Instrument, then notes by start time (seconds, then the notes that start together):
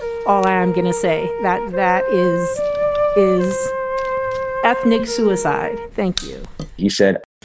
flute
0.00 A#4
1.72 C5
2.55 D5
3.38 C5
5.06 A#4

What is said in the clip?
all I am going to say. That that is is ethnic suicide. Thank you. He said,